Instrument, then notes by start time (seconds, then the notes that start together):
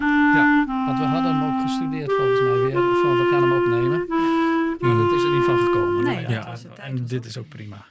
clarinet
0.00 D4
0.66 C4
2.06 G4
2.72 F4
4.07 E4
4.80 F4